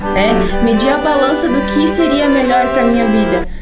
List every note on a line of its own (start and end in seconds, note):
0.00 0.24 G3
0.00 0.21 B3
0.00 0.47 D4
0.00 0.50 G4
0.21 0.48 F#3
0.21 0.46 A3
0.47 0.74 G3
0.47 0.74 B3
0.47 1.45 G4
0.47 1.98 D5
0.74 0.98 A3
0.74 0.96 C4
0.96 1.47 B3
0.96 1.45 D4
1.45 1.98 G3
1.45 2.18 G4
1.45 1.95 B4
1.97 3.18 C4
1.97 2.19 C5
1.97 2.21 E5
2.18 2.43 F4
2.18 2.43 B4
2.18 2.45 D5
2.44 2.95 G4
2.44 2.93 C5
2.44 2.91 E5
2.91 3.44 E4
2.91 3.42 G4
2.91 3.40 C5
3.18 3.42 A#3